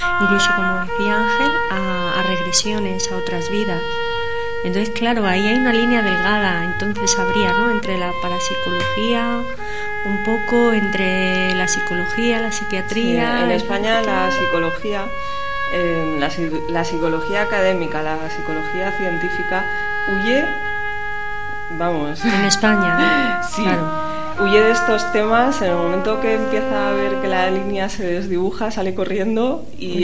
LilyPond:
\new Staff \with { instrumentName = "oboe" } { \time 4/4 \tempo 4 = 69 f'4 ais'4 c''4 ais'4~ | ais'2 gis'2 | ais'4 c''2 gis'4~ | gis'2.~ gis'8 ais'8 |
c''4 cis''2 ais'4~ | ais'4 gis'2.~ | gis'4. g'8 f'4 dis'4 | f'4 dis'8 cis'8 c'2 | }